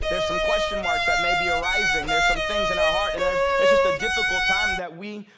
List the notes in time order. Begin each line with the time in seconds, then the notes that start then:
0.02 D#5
0.83 F5
1.62 F#5
2.07 F5
2.35 D#5
3.18 C#5
3.99 F#5